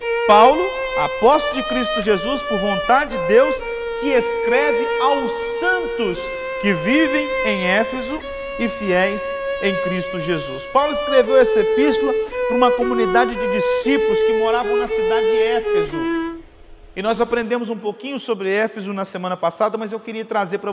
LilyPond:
\new Staff \with { instrumentName = "violin" } { \time 4/4 \tempo 4 = 117 ais'4 c''4. d''8 dis''4 | d''2 c''4 ais'4~ | ais'1 | c''1 |
cis''1~ | cis''4 d''4 a'2 | b'4 fis'4 b'4 a'4~ | a'8 gis'8 a'4. gis'8 e'4 | }